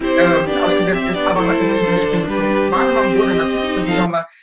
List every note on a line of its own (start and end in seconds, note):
0.00 0.44 C4
0.00 0.44 E4
0.00 1.33 G4
0.00 0.47 C5
0.45 0.90 B3
0.45 0.90 D4
0.45 0.92 D5
0.90 1.13 C4
0.90 1.14 C4
0.90 1.14 E5
1.13 1.37 B3
1.13 1.36 D4
1.13 1.36 D5
1.33 1.61 A3
1.33 1.82 E4
1.33 2.24 A4
1.33 2.27 C5
1.61 1.80 G3
1.80 2.03 F3
1.80 2.72 D4
2.04 2.26 D3
2.27 2.72 G3
2.27 3.87 G4
2.27 2.70 B4
2.70 3.63 C4
2.70 4.06 C4
2.70 3.16 C5
3.16 3.85 D#5
3.63 4.06 D#4
3.85 4.06 A4
3.85 4.06 F5